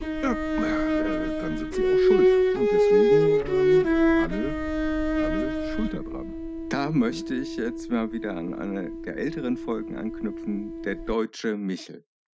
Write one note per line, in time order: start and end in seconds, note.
0.01 1.72 D#4
1.72 2.55 F#4
2.55 3.41 G#4
3.47 3.84 F#4
3.84 4.27 E4
4.30 5.98 D#4
5.98 11.12 E4